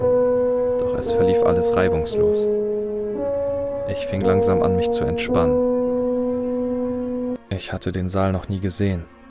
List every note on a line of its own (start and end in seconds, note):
0.00 1.05 B3
1.06 2.10 A#3
2.10 3.14 G#3
3.14 4.20 C#4
4.21 5.26 A#3
5.28 7.36 B3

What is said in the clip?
Doch es verlief alles reibungslos. Ich fing langsam an, mich zu entspannen. Ich hatte den Saal noch nie gesehen